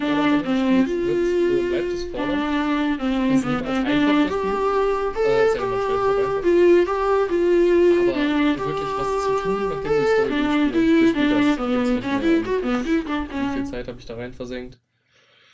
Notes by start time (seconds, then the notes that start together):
0.00 D4
0.44 C4
0.86 F4
2.17 D4
2.98 C4
3.42 B3
3.64 C4
3.86 D4
4.28 G4
5.15 A4
5.58 G4
6.43 F4
6.86 G4
7.29 F4
8.14 D4
8.57 G4
9.85 A4
10.28 D4
10.73 E4
11.14 D4
11.57 B3
12.02 C#4
12.22 E4
12.45 F#4
12.63 B3
12.84 E4
13.06 D4
13.30 C#4